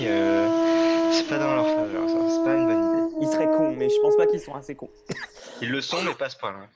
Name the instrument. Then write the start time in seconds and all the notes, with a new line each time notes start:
horn
0.00 E4
1.25 D#4
1.88 E4
3.12 D#4
3.76 G#4